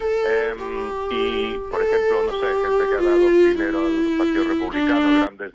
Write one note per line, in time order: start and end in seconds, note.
0.00 0.56 A4
0.58 1.72 G4
1.72 2.29 A4
2.29 2.99 G4
2.99 3.55 F4
3.55 4.69 E4
4.72 5.27 D4